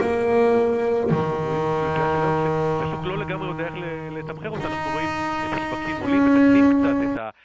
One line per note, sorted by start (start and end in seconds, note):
0.00 1.10 A#3
1.10 4.56 D#3
4.59 6.02 D#4
6.02 7.17 C#4